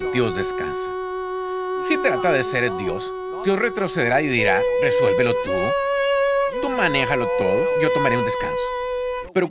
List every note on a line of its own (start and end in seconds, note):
0.00 4.36 F#4
4.37 5.45 B4
5.45 6.52 C#5
6.52 9.24 B4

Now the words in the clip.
Dios descansa. Si trata de ser Dios, Dios retrocederá y dirá, resuélvelo tú. Tú manéjalo todo, yo tomaré un descanso. Pero